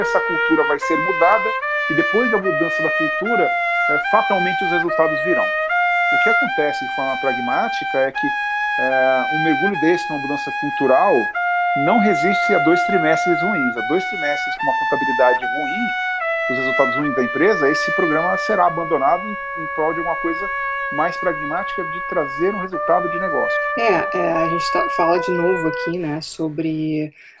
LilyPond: \new Staff \with { instrumentName = "trumpet" } { \time 4/4 \tempo 4 = 74 ais'4 c''4 d''4 dis''4 | f''4 g''4 dis''4 f''4 | g''2 gis''4 g''4 | gis''2 f''2~ |
f''4 fis''4 a''4 fis''4 | e''4 d''2 cis''4~ | cis''1 | d''2 cis''4 b'4 | }